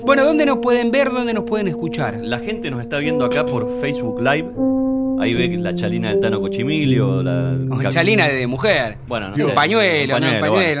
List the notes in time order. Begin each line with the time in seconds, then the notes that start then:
0.00 A#3
3.03 B3
4.56 C4
5.34 F3
6.08 G3
6.83 C3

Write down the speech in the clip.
Bueno, ¿dónde nos pueden ver? ¿Dónde nos pueden escuchar? La gente nos está viendo acá por Facebook Live. Ahí ve la chalina del Tano Cochimilio. La... Chalina de mujer. Bueno, no Un sé, pañuelo, un no, un pañuelo, pañuelo, bueno.